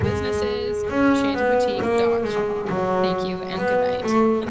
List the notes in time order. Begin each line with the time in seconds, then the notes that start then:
0.02 G#3
0.90 C#4
1.34 B3
1.82 A#3
2.23 G#3
2.69 F#3
3.58 B3
4.03 A3